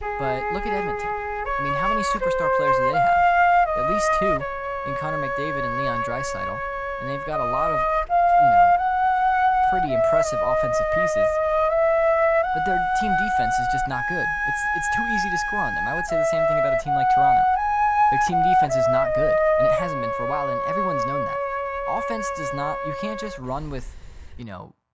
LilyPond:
\new Staff \with { instrumentName = "flute" } { \time 4/4 \tempo 4 = 82 gis'2 cis''4 c''4 | f''4 dis''4 cis''2~ | cis''2 dis''4 f''4 | fis''4. e''8 dis''2 |
e''4 fis''2 gis''4~ | gis''2 e''4 fis''4 | gis''4 fis''8 e''8 dis''4 cis''4~ | cis''1 | }